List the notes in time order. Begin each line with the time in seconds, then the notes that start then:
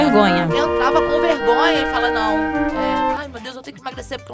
0.00 C#4 G#4 F5
0.21 C4 D#4
0.46 A#3 F4 A#4 D5
1.38 D#3 D#4 G5
2.27 D#4
2.51 D4
2.70 C4 C5 A5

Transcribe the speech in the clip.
vergonha. entrava com vergonha e fala, não, é, ai meu Deus, eu tenho que emagrecer porque